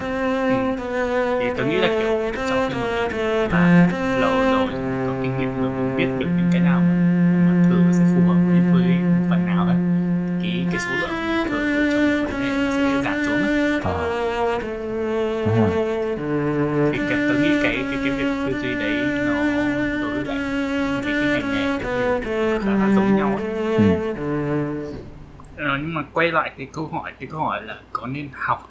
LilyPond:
\new Staff \with { instrumentName = "cello" } { \time 4/4 \tempo 4 = 77 c'4 b4 a4 c'8 ais8 | a8 f8 c'4 c2 | f1~ | f4.~ f16 f'8 e'8 d'4 cis'16~ |
cis'8. d'4 ais4 a4~ a16~ | a8. d4 d'4 cis'4 d'16~ | d'2 cis'4 d'8 cis'8 | b8 a8 g4 a4 d4 | }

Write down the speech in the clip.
Ừ. thì tớ nghĩ là kiểu sau khi mà mình làm lâu rồi xong mình có kinh nghiệm rồi mình biết được những cái nào mà mà, mà thử sẽ phù hợp với với một phần nào ấy cái cái số lượng mà mình thử trong một vấn đề nó sẽ giảm xuống ấy ờ đúng rồi. Thì cái, tớ nghĩ cái cái cái việc tư duy đấy nó đối với lại mấy cái ngành nghề nó đều khá là giống nhau ấy ừ. Ờ, nhưng mà quay lại cái câu hỏi cái câu hỏi là có nên học